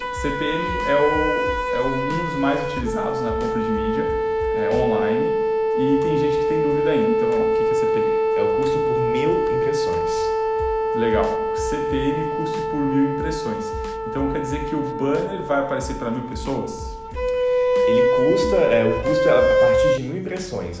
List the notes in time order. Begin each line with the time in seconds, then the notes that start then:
0.00 B4
2.84 A4
17.15 B4
19.03 C5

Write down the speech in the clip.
CPM é, o, é um dos mais utilizados na compra de mídia é, online e tem gente que tem dúvida ainda. Então vamos lá, o que é CPM? É o custo por mil impressões. Legal. CPM, custo por mil impressões. Então quer dizer que o banner vai aparecer para mil pessoas? Ele custa, é, o custo é a partir de mil impressões.